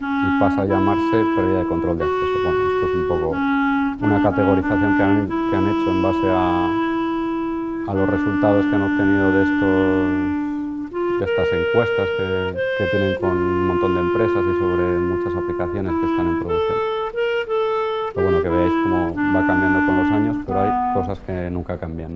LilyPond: \new Staff \with { instrumentName = "clarinet" } { \time 4/4 \tempo 4 = 91 cis'4 e'2 fis'4~ | fis'4 cis'4 d'8 cis'8 d'4 | e'1 | d'1~ |
d'8 f'8 ais'2 c''4 | f'1 | e'4 a'4 ais'8 a'4 g'8 | e'4 d'2 b4 | }